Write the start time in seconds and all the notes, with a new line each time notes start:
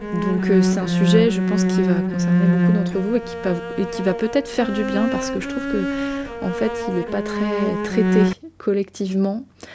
0.00 G#3
0.38 F#3
0.84 F3
1.25 F#3
2.09 F3
2.93 A#3
4.57 C4
5.42 C#4
6.25 A#3
7.07 G#3
7.90 F#3